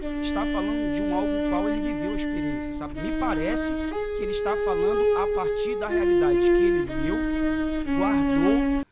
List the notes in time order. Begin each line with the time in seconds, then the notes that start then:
0.00 D4
2.95 D#4
3.91 G#4
5.88 F4
6.88 D#4
7.86 C#4